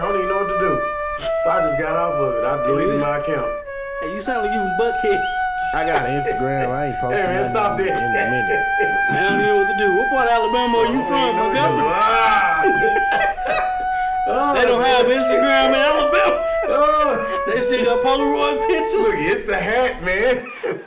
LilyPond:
\new Staff \with { instrumentName = "flute" } { \time 4/4 \tempo 4 = 99 d''2 e''4 d''4~ | d''2 cis''4 fis''4~ | fis''1~ | fis''4 g''2.~ |
g''4 ais''4 a''2 | g''2 fis''2 | b'4 e''4 d''4 e''8 d''8 | cis''4 b'4 a'2 | }